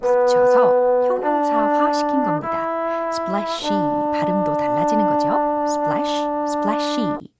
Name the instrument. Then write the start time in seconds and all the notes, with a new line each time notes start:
trombone
0.02 B3
1.22 D4
2.42 E4
3.61 D4